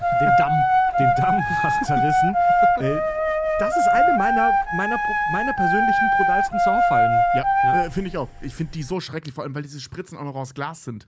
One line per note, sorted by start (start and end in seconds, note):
0.00 0.44 F5
0.44 0.91 F#5
0.92 1.14 F5
1.14 1.37 F#5
1.37 1.84 G#5
1.85 2.32 F#5
2.32 2.79 F5
2.79 3.71 D#5
3.71 4.17 F5
4.17 4.63 G5
4.65 5.56 G#5
5.56 6.49 G5
6.51 7.41 F5
7.41 7.88 G5